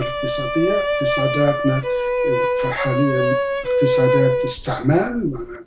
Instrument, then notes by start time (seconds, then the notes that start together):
violin
0.00 D5
1.83 B4
2.76 C#5
3.64 B4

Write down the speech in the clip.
الاقتصادية اقتصاداتنا حاليا اقتصادات استعمال معناها